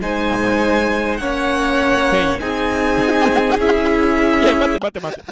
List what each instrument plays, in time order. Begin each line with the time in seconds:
0.00 cello G#3, viola D#4, violin C5 G#5
1.16 cello A#3, viola C#4, violin C#5 F#5
2.39 cello C4, viola D#4, violin G#4 G#5
3.58 cello C#4, viola E4, violin E5